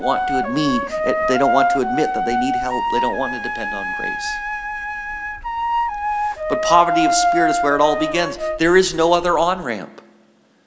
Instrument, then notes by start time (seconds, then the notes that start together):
flute
0.00 F#5
0.43 C#5
0.89 D#5
1.33 F5
1.80 F#5
2.69 A#5
3.12 G#5
5.43 A#5
5.88 G#5
6.36 D#5
6.79 F5
7.68 D#5
8.13 C#5
8.37 D#5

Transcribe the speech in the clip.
want to admit, they don't want to admit that they need help. They don't want to depend on grace. But poverty of spirit is where it all begins. There is no other on ramp.